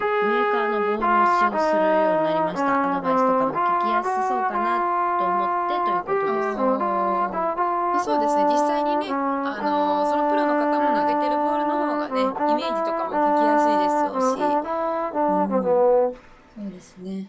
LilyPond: \new Staff \with { instrumentName = "trombone" } { \time 4/4 \tempo 4 = 119 gis'2 f'4 dis'4~ | dis'4 cis'4 c'4 f'4 | fis'4 f'2. | g'4 c'8 f'4 e'8 f'4 |
d'2 cis'4 d'4~ | d'1 | c'8 d'8 e'4 d'2 | c'8 d'8 e'4 d'8. c'16 b4 | }